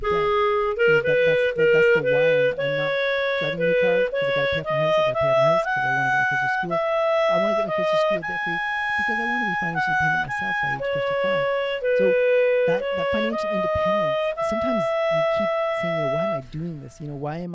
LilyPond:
\new Staff \with { instrumentName = "clarinet" } { \time 4/4 \tempo 4 = 117 gis'4. ais'8 b'4 ais'4 | b'4 cis''2 b'4 | cis''4 dis''4 e''4 fis''4~ | fis''4 e''2 dis''4 |
gis''2. fis''4 | gis''4 cis''2 b'4~ | b'4 cis''4 dis''2 | e''1 | }